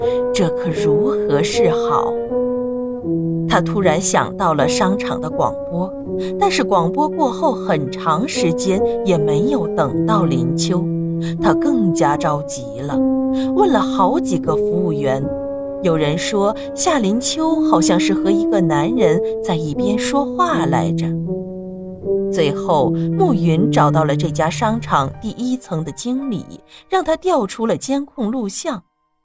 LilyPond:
\new Staff \with { instrumentName = "tuba" } { \time 4/4 \tempo 4 = 79 b4 gis4 ais4 b4 | e4 fis4 b4 cis'4 | fis2. b8 ais8 | gis4 e2 e'4 |
cis'4 c'2 gis4 | cis'2. dis'4 | e'4 a4 b4 e4 | fis4 g4 e4 d4 | }